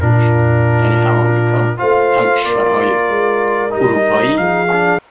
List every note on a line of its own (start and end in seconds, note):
0.00 1.78 A#2
0.00 1.77 D4
0.00 1.79 F4
0.00 1.77 A#4
1.77 2.44 A3
1.77 3.69 F4
1.77 2.41 C5
1.77 2.43 F5
2.41 3.08 A#3
2.41 4.35 A#4
2.41 3.73 D5
3.08 3.73 G#3
3.69 4.37 G3
3.69 4.66 D#4
3.69 4.37 D#5
4.37 4.99 F3
4.37 4.99 G#4
4.37 4.99 F5
4.72 4.99 D4